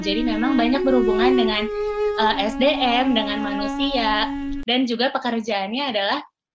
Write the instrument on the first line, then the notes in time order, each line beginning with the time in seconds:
viola
0.00 D#4
0.74 F#4
1.54 G#4
2.32 C#4